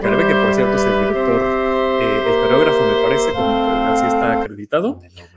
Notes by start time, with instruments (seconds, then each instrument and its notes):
0.00 bassoon G3, clarinet G4, oboe C5, flute E5
0.56 oboe B4
1.13 bassoon C4, oboe C5
2.23 bassoon A#3
3.33 bassoon A3, clarinet C4, flute F5